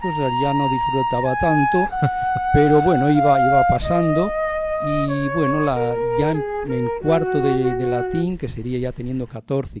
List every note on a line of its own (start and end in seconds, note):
0.00 1.24 A#5
1.24 1.88 G#5
1.89 3.14 F#5
3.14 3.78 F5
3.81 5.07 D#5
5.07 5.71 C#5
5.74 6.33 A#4
6.33 6.65 G#4
6.68 7.00 A#4
7.00 8.28 F#4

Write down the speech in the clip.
cosas ya no disfrutaba tanto, pero bueno, iba, iba pasando. Y bueno, la, ya en, cuarto de, de, latín, que sería ya teniendo 14,